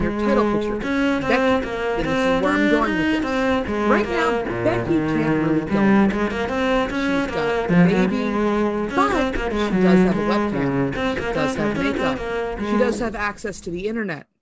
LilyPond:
\new Staff \with { instrumentName = "cello" } { \time 4/4 \tempo 4 = 148 gis2 cis'4 c'4 | ais4 c'4 d'4 dis'4 | c'4 gis4 ais4 ais,4 | dis2 g4 gis8 ais8 |
c'4 cis'4 ais4 f8 fis8 | gis2 cis'8 c'8 ais8 gis8 | fis4 gis4 cis4 c'8 ais8 | c'8 gis8 cis'8 c'8 ais4 gis4 | }